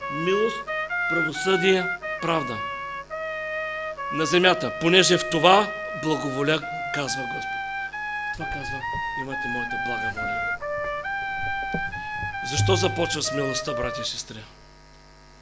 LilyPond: \new Staff \with { instrumentName = "trumpet" } { \time 4/4 \tempo 4 = 136 cis''4. dis''8 f''4 fis''4 | f''8 dis''8 cis''2 dis''4~ | dis''4 cis''4 dis''2~ | dis''2. f''4 |
g''2 gis''4 g''8 gis''8 | ais''4 gis''4 g''4 f''4 | d''4 g''2 gis''4 | g''2 dis''4 d''4 | }